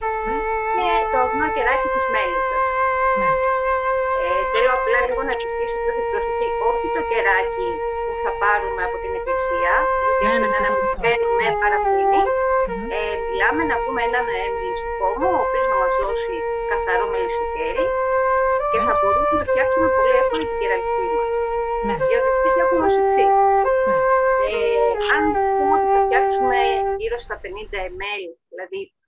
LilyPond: \new Staff \with { instrumentName = "flute" } { \time 4/4 \tempo 4 = 71 a'2 c''2~ | c''2 ais'2~ | ais'2. c''4~ | c''4 ais'8 gis'8 g'8 c''8 ais'4~ |
ais'2 c''4 ais'4~ | ais'4 c''4 d''4 c''4 | ais'2 c''4 g'4 | c''4 ais'8 gis'8 g'2 | }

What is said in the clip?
ναι. και το αγνό κεράκι της μέλισσας. Ναι. Ε, θέλω απλά λίγο να επιστήσω εδώ την προσοχή. Όχι το κεράκι που θα πάρουμε από την εκκλησία, γιατί ναι, αυτό ναι, είναι ένα μικρό με παραφίνη, mm Ε, μιλάμε να βρούμε έναν ε, μελισσοκόμο, ο οποίος να μας δώσει καθαρό μελισσοκέρι και ναι. θα μπορούμε να φτιάξουμε πολύ εύκολα την κεραλιφή μας. Ναι. Οι οδηγίες έχουν ως εξής. Ναι. Ε, αν πούμε ότι θα φτιάξουμε γύρω στα 50 ml, δηλαδή